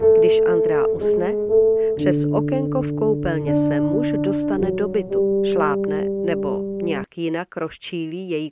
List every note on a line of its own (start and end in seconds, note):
0.00 0.98 A3
0.99 1.49 G#3
1.49 1.97 A3
1.97 3.45 D3
3.45 4.57 D4
4.60 5.09 F#3
5.09 7.04 G3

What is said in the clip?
Když Andrá usne, přes okénko v koupelně se muž dostane do bytu, šlápne nebo nějak jinak rozčílí její